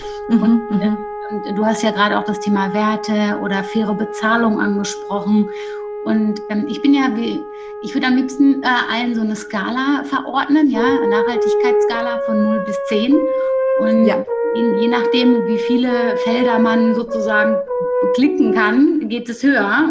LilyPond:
\new Staff \with { instrumentName = "horn" } { \time 4/4 \tempo 4 = 102 gis'1~ | gis'1~ | gis'1~ | gis'1~ |
gis'2~ gis'16 ais'4 gis'8.~ | gis'16 cis''2 c''4.~ c''16~ | c''16 ais'2~ ais'8. b'4~ | b'4 cis''4 b'4 fis'4 | }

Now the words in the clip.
Mhm, und, mhm. äh, und, du hast ja gerade auch das Thema Werte oder faire Bezahlung angesprochen. Und ähm, ich bin ja, ich würde am liebsten äh, allen so eine Skala verordnen, ja, Nachhaltigkeitsskala von 0 bis 10. Und ja je nachdem, wie viele Felder man sozusagen klicken kann, geht es höher.